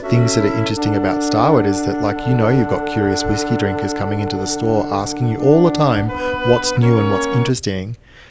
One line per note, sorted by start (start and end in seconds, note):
0.00 0.72 C#4
0.00 0.35 F#4
0.00 6.08 A4
0.00 0.71 E5
0.35 0.71 E4
0.71 6.78 D4
0.71 2.14 D4
0.71 7.50 F#5
2.14 5.35 D3
5.36 6.07 D4
6.08 6.80 B3
6.08 6.79 B4
6.78 7.50 A#3
6.78 7.50 C#4
6.78 7.50 C#5